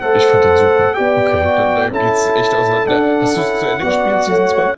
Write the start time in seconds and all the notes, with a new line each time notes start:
0.00 A3 A4 C5 F#5
0.94 B3 G4 D5 G5
1.43 F#4
1.90 C#4 E4 A4 A5
2.86 D4 F#5
3.34 C#4 E4
3.80 B3 F#4 D5
4.27 A3 C#5